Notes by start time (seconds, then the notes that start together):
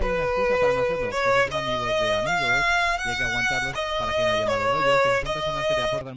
0.01 B4
1.10 C#5
1.51 D#5
2.26 F5
2.98 F#5
3.75 D#5
4.48 C#5
5.25 D#5